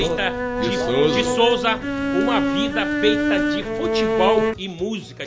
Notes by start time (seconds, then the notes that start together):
0.00 B3
1.82 C#4
2.71 D4
3.63 A3